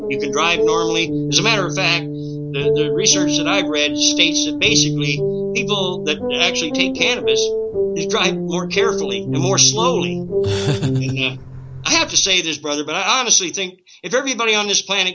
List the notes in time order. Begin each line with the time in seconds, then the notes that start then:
0.00 G#3
0.55 A3
1.05 D3
2.60 A3
3.10 D4
4.64 D3
5.16 G3
6.20 B3
6.69 C4
6.97 B3
7.21 A3
7.73 G3
8.20 F3
8.74 G3
9.25 C3
9.76 F3
10.30 G3
10.82 C3